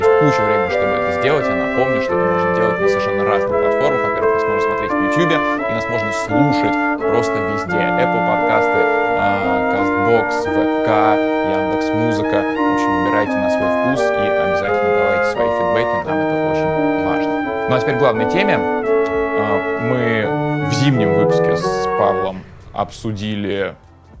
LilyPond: <<
  \new Staff \with { instrumentName = "trumpet" } { \time 4/4 \tempo 4 = 86 f''2 e''4 d''4~ | d''4 e''4 c''4 d''4 | e''4 f''4 e''4 f''4~ | f''2. g''4~ |
g''4. gis''8 ais''4 gis''4 | g''4 f''4 ais''4 g''4~ | g''2 fis''4 e''4~ | e''4 fis''4 e''8 d''8 cis''4 | }
  \new Staff \with { instrumentName = "horn" } { \time 4/4 c''4 d''4. c''4. | b'2 a'2~ | a'1 | ais'1~ |
ais'2. dis''4 | d''4 c''4 d''4 ais'4~ | ais'4 a'2.~ | a'2 gis'4 ais'4 | }
  \new Staff \with { instrumentName = "trombone" } { \time 4/4 a'4 g'2 a'4 | g'4 e'2 f'4 | e'4 d'4 cis'4 d'4~ | d'4. dis'8 f'8 d'8 dis'4~ |
dis'2 f'4 dis'8 f'8 | g'4 gis'4 f'4 dis'4~ | dis'4 e'4 d'4 cis'4~ | cis'4 d'8 cis'8 b4 fis'4 | }
  \new Staff \with { instrumentName = "tuba" } { \time 4/4 a4 b4 c'4 f4 | g4 gis4 a4 d'4 | cis'4 d'4 a4 f4 | ais8 a8 ais8 c'8 d'8 ais8 dis'4~ |
dis'2 d'4 c'4 | ais4 gis4 ais4 dis4 | d'4 cis'4 b4 a4~ | a4 d4 e4 fis4 | }
>>